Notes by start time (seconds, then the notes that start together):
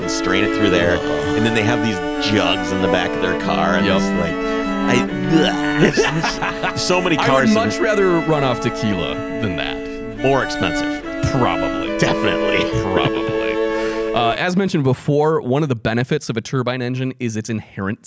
0.00 C#4 E4 A4 E5
0.86 D4 F#5
2.14 C#4
2.56 B3 B4
2.98 A3
3.39 G3 E5
4.26 A3 C#4 A4
4.65 G3
5.07 F#3 D4 F#5
5.51 D3
5.93 A3 C#4 E5
10.16 D4 F#5
11.02 C#4 E4 E5
11.84 G#3 B4 D5
12.70 A3 A4 C#5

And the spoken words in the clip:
and strain it through there, and then they have these jugs in the back of their car, and Yep. it's like I so many cars. I would much rather run off tequila than that. more expensive, Probably. definitely. Probably. Uh, as mentioned before, one of the benefits of a turbine engine is its inherent